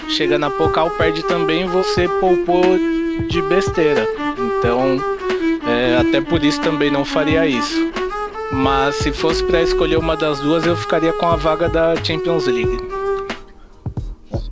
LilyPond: \new Staff \with { instrumentName = "viola" } { \time 4/4 \tempo 4 = 144 dis'8 f'8 g'4 gis'4 g'4 | gis'4 g'8 f'8 e'2 | g'4 a'4 d'8 g'4 fis'8 | g'8 fis'8 e'8 d'8 e'4 d'4~ |
d'4 cis'4 d'8 e'8 fis'8 gis'8 | a'2 fis'2 | gis'1~ | gis'4 fis'2 g'4 | }